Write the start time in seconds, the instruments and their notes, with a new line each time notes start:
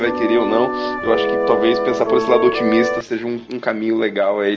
0.00 tuba B3, trombone D4, horn F#4, trumpet D5
1.01 tuba G#3, trombone B3, horn E4
2.02 trombone A3, tuba A3, trumpet C#5
2.53 trombone B3, trumpet D5